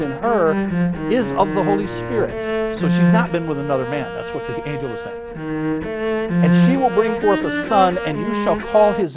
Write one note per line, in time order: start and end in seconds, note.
0.00 0.23 A#3
0.24 0.46 G#3
0.46 0.69 G3
0.70 0.93 F3
0.95 1.19 D#3
1.19 1.40 C#3
1.40 1.83 D#3
1.83 2.29 A#2
2.30 2.77 A3
2.79 3.26 F3
3.26 5.35 A#3
5.35 5.81 D#3
5.84 6.29 A3
6.29 6.74 F3
6.74 7.21 A#3
7.21 7.44 D#4
7.44 7.67 D4
7.67 7.90 C4
7.92 8.14 A#3
8.14 8.60 G#3
8.61 9.04 A#3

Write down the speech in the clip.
in her is of the Holy Spirit. So she's not been with another man. That's what the angel is saying. And she will bring forth a son, and you shall call his